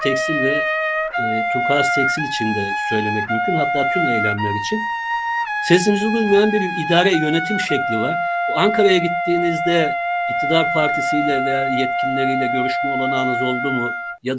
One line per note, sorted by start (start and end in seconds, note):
0.00 1.09 D#5
1.13 2.17 F5
2.17 3.26 G#5
3.28 4.37 F5
4.37 5.46 A#5
5.46 7.10 G#5
7.11 7.66 F#5
7.67 14.18 F5